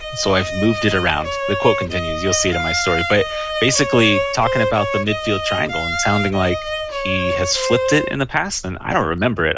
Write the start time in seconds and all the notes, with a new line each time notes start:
0.00 D#5
1.23 C#5
1.89 D#5
2.51 F5
3.13 D#5
3.74 C#5
4.41 C5
4.74 C#5
5.06 D#5
5.68 F5
6.32 D#5
6.91 C#5
7.54 C5